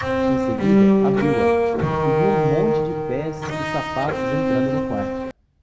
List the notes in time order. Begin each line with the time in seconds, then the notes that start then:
0.01 C4
0.58 G3
1.20 A#3
1.81 D#3
3.48 D#4
4.10 C4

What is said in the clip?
Em seguida, abriu-a e viu um monte de pés e sapatos entrando no quarto.